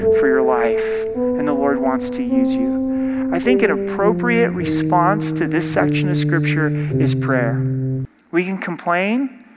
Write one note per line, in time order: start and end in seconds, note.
0.00 1.14 A3
1.14 2.29 B3
2.29 3.44 C4
3.44 4.00 G3
4.00 4.58 F3
4.58 5.73 D#3
5.73 6.89 D3
6.91 8.05 C3